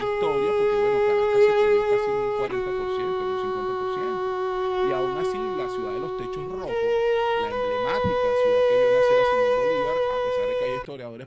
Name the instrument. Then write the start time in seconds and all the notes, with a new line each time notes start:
violin
0.00 G#4
2.50 F#4
6.67 A#4
7.50 B4